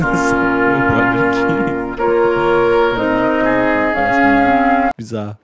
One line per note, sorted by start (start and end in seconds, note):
0.00 1.97 A#2
0.00 1.98 C#4
0.00 1.97 F4
0.00 1.98 A#4
1.97 2.95 A#3
1.97 2.95 F4
1.97 3.44 A#4
1.97 2.96 C#5
2.95 3.93 C4
2.95 3.94 D#4
2.95 3.94 D#5
3.44 4.91 G#4
3.93 4.91 C#4
3.93 4.42 C#4
3.93 4.91 F5
4.42 4.91 C4